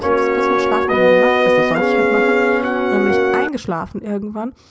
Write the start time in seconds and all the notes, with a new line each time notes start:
0.00 A#3 C#4 F#4 C#5
0.88 B3 D#5
1.74 C#4 G#4 F5
2.62 F#4 F#5
3.08 A#3